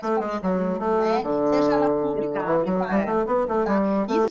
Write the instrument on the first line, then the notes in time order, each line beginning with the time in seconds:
bassoon
0.02 A3
0.19 G#3
0.42 F#3
0.79 A3
1.23 D3
2.45 E3
2.65 F#3
2.90 G3
3.05 A3
3.26 B3
3.47 A3
3.66 G3
4.07 A3